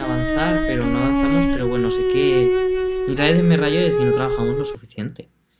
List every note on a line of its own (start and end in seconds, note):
0.01 0.80 D#4
0.81 1.58 C#4
1.58 3.16 F#4
3.17 4.75 G#4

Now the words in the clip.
avanzar, pero no avanzamos, pero bueno, sé que muchas veces me rayo de si no trabajamos lo suficiente.